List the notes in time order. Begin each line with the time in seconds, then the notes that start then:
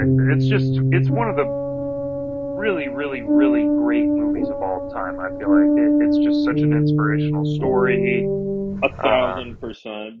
0.00 C3
1.09 C#4
3.26 D4
4.38 C#4
5.44 D4
6.51 D3
7.63 G3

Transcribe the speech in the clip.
It, it's just, it's one of the really, really, really great movies of all time. I feel like it, it's just such an inspirational story. A thousand percent.